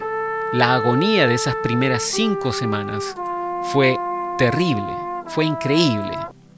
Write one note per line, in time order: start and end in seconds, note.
0.00 2.09 A4
2.12 3.15 G4
3.15 5.25 F4
5.25 6.30 E4